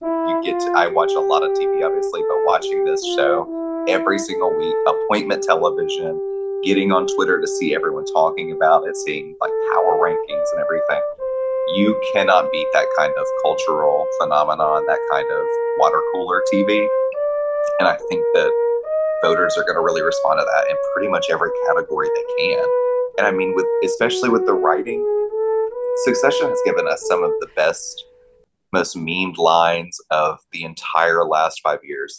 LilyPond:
\new Staff \with { instrumentName = "horn" } { \time 4/4 \tempo 4 = 70 e'8 f'8 g'4. a'8 g'8 f'8 | e'4 a'4 g'2~ | g'2. a'4 | d''4 c''2.~ |
c''4 ais'2 c''4 | d''4 ais'4 dis''4 cis''4~ | cis''4 b'8 ais'8 b'4 ais'4 | fis'4 gis'8 a'8 b'4. a'8 | }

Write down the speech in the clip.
You get to, I watch a lot of TV, obviously, but watching this show every single week, appointment television, getting on Twitter to see everyone talking about it, seeing like power rankings and everything. You cannot beat that kind of cultural phenomenon, that kind of water cooler TV. And I think that voters are going to really respond to that in pretty much every category they can. And I mean, with especially with the writing, Succession has given us some of the best, most memed lines of the entire last five years.